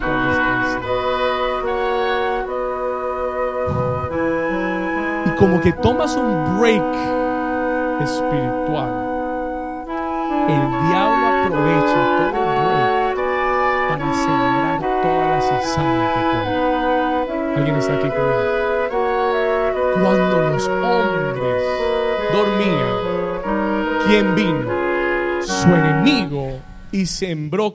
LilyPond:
<<
  \new Staff \with { instrumentName = "flute" } { \time 4/4 \tempo 4 = 73 b'4 dis''4 fis''4 dis''4~ | dis''4 gis''2 fis''4~ | fis''1 | gis''4 a''4 gis''4 fis''4 |
gis''4 a''4 fis''4 gis''4 | fis''4 e''2 fis''8 e''8 | dis''4 cis''4 dis''2 | cis''4 b'2 ais'4 | }
  \new Staff \with { instrumentName = "oboe" } { \time 4/4 fis'4 b'4 cis''4 b'4~ | b'1~ | b'1~ | b'4 cis''4 b'4 cis''4 |
d''4 cis''4 b'2~ | b'4. ais'8 b'4 cis''4 | b'4 ais'4 b'2~ | b'8 ais'4. gis'4 fis'4 | }
  \new Staff \with { instrumentName = "clarinet" } { \time 4/4 dis'4 fis'2.~ | fis'4 e'2 dis'4~ | dis'1 | e'4. fis'8 gis'8 f'8 fis'4~ |
fis'4 e'4 fis'4 e'4 | dis'4 e'8 fis'8 gis'4 fis'4~ | fis'2. gis'4~ | gis'8 dis'4. f'4 cis'4 | }
  \new Staff \with { instrumentName = "bassoon" } { \time 4/4 b,4 b4 ais4 b4~ | b4 e8 fis8 gis8 e8 b4~ | b1 | e'8 d'8 cis'4 d'4 a4 |
b4 cis'4 dis'4 e'4 | b4 cis'4 b4 ais4 | b4 fis4 b8 ais8 gis8 fis8 | f8 g8 gis4 cis4 fis4 | }
>>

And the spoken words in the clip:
a quedar descansando. Y como que tomas un break espiritual, el diablo aprovecha todo break para sembrar toda la cizaña que pueda. ¿Alguien está aquí conmigo? Cuando los hombres dormían, ¿quién vino? Su enemigo y sembró